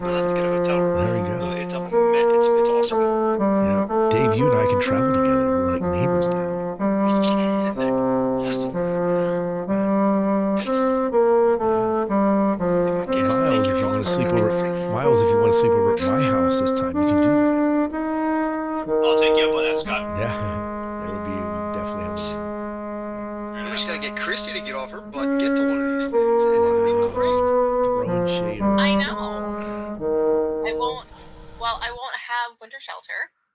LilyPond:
\new Staff \with { instrumentName = "bassoon" } { \time 4/4 \tempo 4 = 62 f2 ais4 a8 g8 | a8 b8 c'4 f4 g4 | c4 f4 g4 c'8 ais8 | a8 g8 f8 c'4 f4 ais8~ |
ais8 c'4 d'4 dis'4 dis8~ | dis8 gis2.~ gis8~ | gis2 cis'4 ais4 | b4 f8 g8 gis4 dis4 | }